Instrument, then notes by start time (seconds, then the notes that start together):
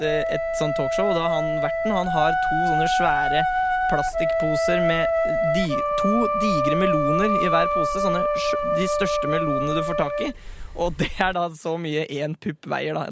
flute
0.00 E5
2.04 F#5
4.12 E5
5.68 D5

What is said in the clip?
et sånt talkshow. og da han verten han har to sånne svære plastikkposer med di, to digre meloner i hver pose. Sånne, de største melonene du får tak i. Og det er da så mye én pupp veier, da.